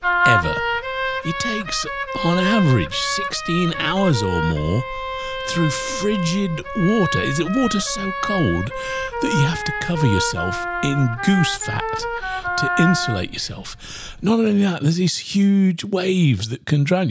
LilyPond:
\new Staff \with { instrumentName = "oboe" } { \time 4/4 \tempo 4 = 145 f'4 ais'4 c''4 cis''4 | dis''8 cis''8 c''2 cis''4 | dis''4 cis''8 c''8 ais'4 c''4~ | c''1 |
cis''2 dis''4 cis''4~ | cis''4 c''4 ais'4 gis'4 | ais'4 f'2 g'4 | gis'8 a'8 ais'8 fis'8 f'2 | }